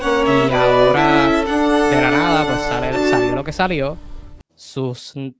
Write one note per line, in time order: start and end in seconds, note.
0.00 0.50 A#3
0.00 0.50 C#4
0.00 0.48 C#5
0.00 0.24 F#5
0.26 0.50 E5
0.48 0.98 B3
0.48 0.96 F#4
0.48 0.96 B4
0.48 0.96 D5
0.96 1.47 C#4
0.96 1.44 E4
0.96 3.37 A4
0.96 1.44 E5
1.46 2.90 D4
1.46 2.42 D4
1.46 2.91 F#5
2.42 2.90 D3
2.90 3.41 D4
2.90 3.38 F#4
2.90 3.39 A5